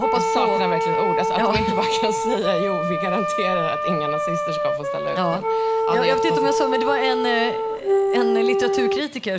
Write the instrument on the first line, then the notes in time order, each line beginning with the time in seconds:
saxophone
0.00 A4
2.41 D5
4.80 C#5
5.38 A4
7.80 G4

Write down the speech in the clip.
Hoppas saknar på... verkligen ord. Alltså, att Ja. de inte bara kan säga jo, vi garanterar att inga nazister ska få ställa ut. Ja. Men- ja, jag, jag vet inte om jag sa, men det var en, eh, en litteraturkritiker